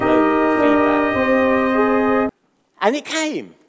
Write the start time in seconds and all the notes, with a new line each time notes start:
0.00 D#4 G4 A#4 D#5
0.57 D4
1.13 C4 C5
1.74 G#4